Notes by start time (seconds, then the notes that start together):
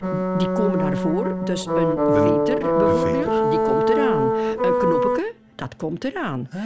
0.01 F#3
1.66 E3
1.95 D3
2.60 E3
3.25 A3
4.57 B3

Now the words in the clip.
die komen daarvoor. Dus een De- veter bijvoorbeeld, veter. die komt eraan. Een knoppeke, dat komt eraan.